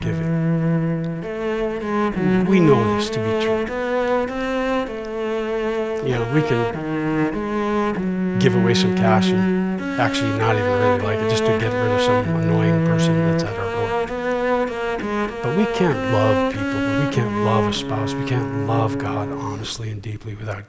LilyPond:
\new Staff \with { instrumentName = "cello" } { \time 4/4 \tempo 4 = 98 e2 a4 gis8 fis8 | gis4 a4 b4 c'4 | a2 ais4 dis4 | gis4 fis2. |
cis'4 b4 a4 b4 | e2 ais4 b4 | ais8 gis8 ais4 c'4 cis'4 | gis4 cis2. | }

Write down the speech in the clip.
giving. We know this to be true. You know, we can give away some cash and actually not even really like it, just to get rid of some annoying person that's at our door. But we can't love people, we can't love a spouse, we can't love God honestly and deeply without